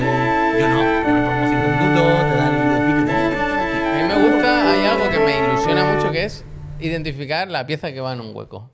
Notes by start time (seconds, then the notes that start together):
0.00 C#4 E4 A4 A5
0.51 A3
0.79 G5
1.03 D4 F#5
1.58 D3
2.56 D4
3.07 C#4 E4 A5
3.34 D4
3.58 E4
3.84 G5
4.10 D4 F#5
4.60 G3 B4 E5
4.87 C#4
4.99 B3
5.12 A3 C#4 A4
5.63 D3 F#4 D5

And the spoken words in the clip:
Y yo no, yo me pongo cinco minutos, te da el, el pique de ay, mira, estaba aquí. A mí me Oh, gusta, hay algo que me ilusiona mucho que es identificar la pieza que va en un hueco.